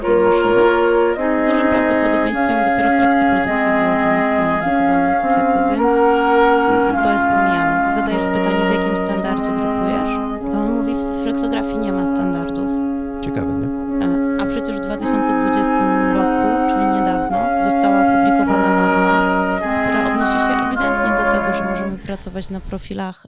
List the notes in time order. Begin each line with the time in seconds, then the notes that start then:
0.00 A#3 F4 A#4 C#5
1.13 C4 D#4 G#4 D#5
2.30 C#4 F5
3.44 G#3 C4 D#5
4.60 C#4 F5
5.21 C4
5.77 A#3 A#4 F#5
6.93 G#3 F4 F5
8.09 F#3 A#4 D#5
9.22 G#3 C4 G#4
10.38 C#3 C#4 F5
13.87 C#4
14.99 C4 D#4 G#5
16.16 F#5
17.29 C#4 F5
18.46 F#3 A#4 D#5
19.60 G#3 C4 G#4
20.19 F#4
20.74 C#3 G#3 F4 C#5